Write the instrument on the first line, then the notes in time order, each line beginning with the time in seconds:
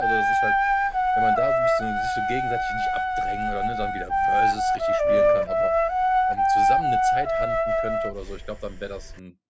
flute
0.00 G5
0.91 F#5
1.35 E5
1.79 F#5
4.08 G5
4.55 F#5
4.78 E5
4.98 D5
5.47 E5
5.89 F#5
6.36 G5
6.80 F#5
7.24 E5